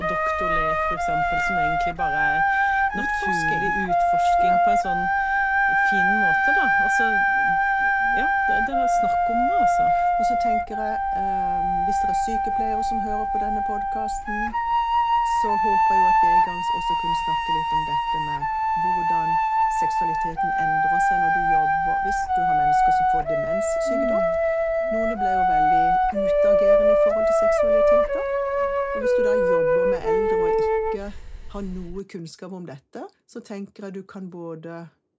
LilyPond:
\new Staff \with { instrumentName = "flute" } { \time 4/4 \tempo 4 = 62 dis''4 f''4 g''4 gis''4 | f''4 g''2.~ | g''4 f''2 g''4~ | g''2~ g''8. gis''16 ais''4 |
a''4 ais''2 a''4~ | a''4 g''2 fis''4 | e''2 fis''4 d''4 | e''8 d''8 cis''4 b'4 a'4 | }